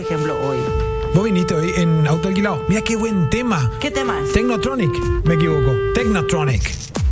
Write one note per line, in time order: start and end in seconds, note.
0.00 3.90 A4
3.90 4.76 G4
4.76 5.20 F4
5.22 6.53 G4